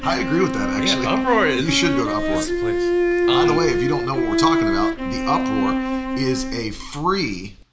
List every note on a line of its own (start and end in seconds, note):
0.00 1.64 C4
1.66 2.05 C#4
2.05 2.46 D#4
2.46 4.11 F4
4.14 4.96 E4
4.97 6.61 C4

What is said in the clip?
i agree with that actually Uproar is- you should go to uproar It's the place. By the Um, way, if you don't know what we're talking about, the Uproar is a free